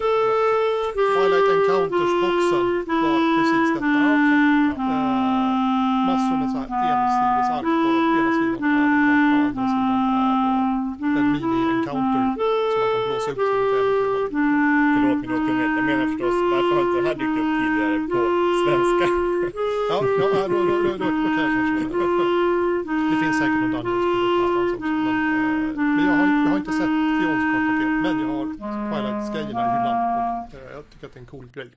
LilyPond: \new Staff \with { instrumentName = "clarinet" } { \time 4/4 \tempo 4 = 63 a'4 g'4 f'4 e'4 | d'4 c'2 b4 | e'4 d'4 c'4. d'8 | e'8 c'8 a'4 g'4 d'4 |
dis'4 f'4 dis'4 f'4~ | f'8 gis'8 g'8 f'8 dis'4 f'4 | dis'4 f'4 dis'4 d'4 | dis'2 gis4 ais4 | }